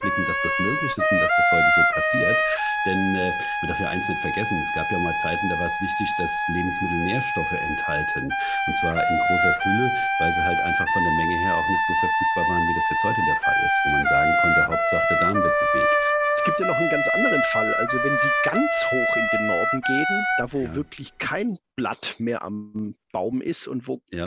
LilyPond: \new Staff \with { instrumentName = "trumpet" } { \time 4/4 \tempo 4 = 94 cis''4. dis''8 f''4 dis''4 | gis''1~ | gis''1~ | gis''4 g''4 f''4 g''4~ |
g''4 a''2.~ | a''4 g''4 f''4 e''4 | d''2 e''2 | d''4 e''2 fis''4 | }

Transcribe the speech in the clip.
blicken, dass das möglich ist und dass das heute so passiert. Denn äh, man darf ja eins nicht vergessen, es gab ja mal Zeiten, da war es wichtig, dass Lebensmittel Nährstoffe enthalten. Und zwar in großer Fülle, weil sie halt einfach von der Menge her auch nicht so verfügbar waren, wie das jetzt heute der Fall ist, wo man sagen konnte, Hauptsache der Darm wird bewegt. Es gibt ja noch einen ganz anderen Fall. Also wenn Sie ganz hoch in den Norden gehen, da wo ja. wirklich kein Blatt mehr am Baum ist und wo ja.